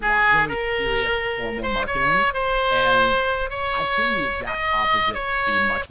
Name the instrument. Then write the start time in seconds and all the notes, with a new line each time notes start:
oboe
0.01 G#4
0.48 A#4
1.62 C5
1.86 C#5
2.33 C5
3.49 C#5
4.46 D#5
5.13 C#5